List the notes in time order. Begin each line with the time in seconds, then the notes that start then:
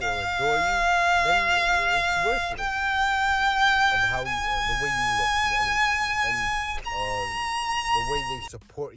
0.00 F5
2.57 G5
4.24 G#5
6.84 A#5